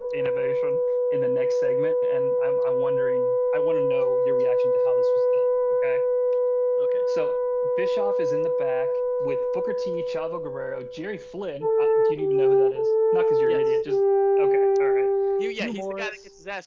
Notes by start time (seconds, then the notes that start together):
0.00 B4
11.60 A4
12.17 G4
12.75 A4
13.87 G4